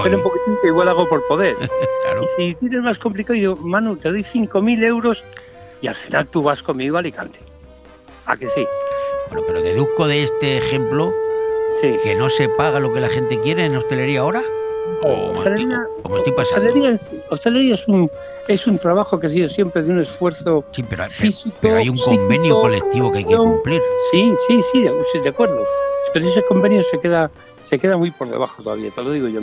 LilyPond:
\new Staff \with { instrumentName = "horn" } { \time 4/4 \tempo 4 = 71 b'2 c''4 b'4~ | b'1~ | b'2 cis''4 a'4~ | a'1~ |
a'2. b'4 | cis''1~ | cis''2 b'4 g'8 a'8 | b'2 cis''4 b'4 | }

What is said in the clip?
espera un poquitín que igual hago por poder. Claro. Y si tienes más complicado, digo, Manu, te doy cinco mil euros y al final tú vas conmigo a Alicante. ¿A que sí? Bueno, pero deduzco de este ejemplo que no se paga lo que la gente quiere en hostelería ahora. O me estoy- Hostelería- o me estoy pasando. Hostelería, es, hostelería es un es un trabajo que ha sido siempre de un esfuerzo pero, físico. pero hay un convenio psíquico, colectivo que hay que cumplir. Sí, sí, sí, de, sí, de acuerdo. Pero ese convenio se queda se queda muy por debajo todavía, te lo digo yo.